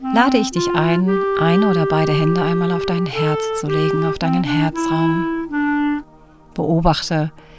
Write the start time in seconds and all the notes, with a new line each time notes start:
0.00 C4
0.51 F4
1.04 G4
3.12 A4
3.66 G4
4.19 C4
4.43 D4
4.72 E4
5.48 D4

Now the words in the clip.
lade ich dich ein, eine oder beide Hände einmal auf dein Herz zu legen, auf deinen Herzraum. Beobachte